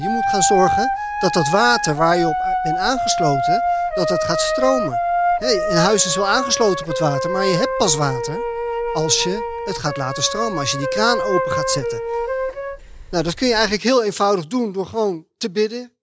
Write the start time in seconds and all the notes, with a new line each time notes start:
0.00 G5
0.95 G#5
1.94 F#5
2.93 F5
3.90 D#5
4.90 F5
5.39 D#5
5.87 C#5
6.88 C5
7.83 A#4
9.84 C#5
10.82 C5
11.80 A#4
12.27 C5
12.54 C#5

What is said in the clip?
Je moet gaan zorgen dat dat water waar je op bent aangesloten, dat dat gaat stromen. Een huis is wel aangesloten op het water, maar je hebt pas water als je het gaat laten stromen. Als je die kraan open gaat zetten. Nou, dat kun je eigenlijk heel eenvoudig doen door gewoon te bidden.